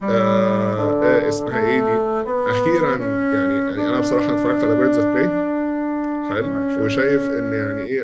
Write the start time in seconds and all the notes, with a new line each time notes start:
0.00 G3
0.76 D3
1.50 A3
2.24 B3
2.98 C#4
3.76 D4
6.38 C#4